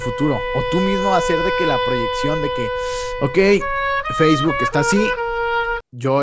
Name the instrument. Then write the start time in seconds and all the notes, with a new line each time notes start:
oboe
0.00 B4
3.59 C#5
4.03 D#5
4.47 C#5
4.72 A#4
4.94 B4
5.16 A#4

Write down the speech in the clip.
futuro. O tú mismo hacer de que la proyección de que, ok, Facebook está así, yo